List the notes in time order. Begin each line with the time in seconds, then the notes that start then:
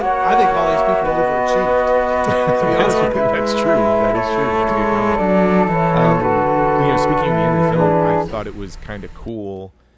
0.00 A#3 F#4 C#5 F#5
0.53 E5
1.03 B3 B4 D#5
2.59 A3
3.11 G#3 E4 E5
4.13 A3 A4 C#5
4.68 G#3
5.17 F#3 D4 D5
5.67 E3 E4 C#5
6.21 D3 F#4 B4
7.24 E3 E4
7.75 D4 G#4